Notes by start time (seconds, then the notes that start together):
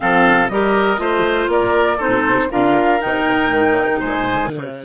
0.00 F3 C4 A4 F5
0.48 G3 G4 A#4 D#5
0.97 A3 F4 C5
1.47 A#3 A#4 D5
1.97 C4 D#4 A4 C5
2.50 D4 F4 A#4 F5
3.00 D#4 G5
3.50 D#3
3.99 G#3 C5 G#5